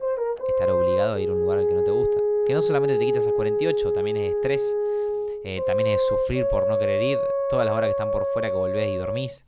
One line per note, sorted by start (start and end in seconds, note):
0.00 0.17 C5
0.17 0.36 A#4
0.39 1.12 C5
1.12 5.54 G#4
5.55 6.32 C5
6.32 9.38 C#5